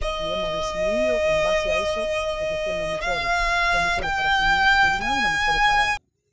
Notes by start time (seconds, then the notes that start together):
0.01 D#5
3.01 F5
4.02 G5
5.00 G#5